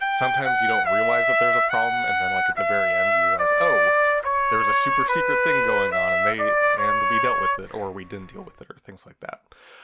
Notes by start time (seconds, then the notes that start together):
0.00 G5
0.44 F#5
0.85 E5
1.69 F#5
2.55 E5
3.38 D5
4.23 C#5
5.08 B4
5.91 E5
6.38 D5
6.77 C#5